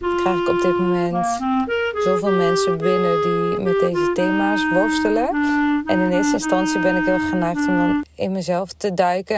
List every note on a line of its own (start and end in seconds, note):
0.01 1.11 F4
1.11 1.39 A#3
1.39 1.67 C4
1.67 1.93 A#4
1.93 2.21 G#4
2.22 2.78 G4
2.78 3.61 G#4
3.62 3.90 G4
3.91 4.16 F4
4.16 5.27 D#4
5.29 5.83 D4
5.83 6.10 D#4
6.10 6.38 D4
6.39 7.50 D#4
7.51 8.03 D4